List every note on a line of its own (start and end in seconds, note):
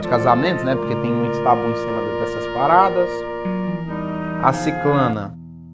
0.00 0.67 F3
0.00 3.83 F4
0.00 0.66 A4
0.00 0.34 D5
0.37 0.68 D#5
0.67 3.87 A#3
0.67 4.50 A#4
0.67 3.84 D5
3.84 4.51 G3
3.84 4.80 D#4
3.84 4.48 D#5
4.51 5.13 F3
4.51 5.13 G#4
4.51 5.13 F5
4.80 5.12 D4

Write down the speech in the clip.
de casamento, né? Porque tem muitos tabu em cima dessas paradas. A ciclana